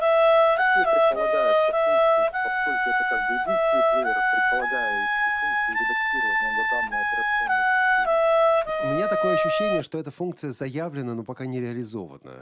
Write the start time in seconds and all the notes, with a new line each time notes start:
0.00 E5
0.57 F#5
0.85 E5
1.14 D#5
1.72 E5
2.32 F#5
3.45 E5
4.03 F#5
4.60 G#5
5.73 A5
6.90 G#5
7.48 F#5
8.05 E5
8.65 D#5